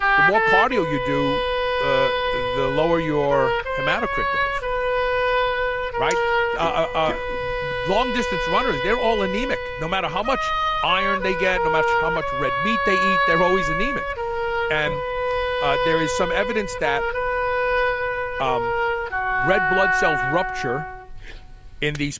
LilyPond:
\new Staff \with { instrumentName = "oboe" } { \time 4/4 \tempo 4 = 91 g'8 a'8 b'2.~ | b'4 ais'8 c''8 cis''4 b'4~ | b'4 ais'4 b'2~ | b'2.~ b'8 dis''8~ |
dis''8 cis''8 b'8 ais'4 cis''4.~ | cis''4. ais'4 b'4.~ | b'4. ais'8 b'2 | ais'4 fis'2. | }